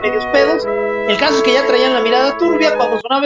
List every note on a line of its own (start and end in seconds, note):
0.00 0.33 B3
0.00 0.60 F#4
0.00 1.21 B4
0.00 0.61 D#5
0.34 0.62 A3
0.61 1.22 G#3
0.61 2.71 E4
0.61 1.24 E5
1.21 2.43 A3
1.21 2.41 A4
1.21 2.40 C#5
2.40 3.01 G#3
2.40 3.01 B4
2.40 2.70 E5
2.71 3.01 D#4
2.71 3.01 G#5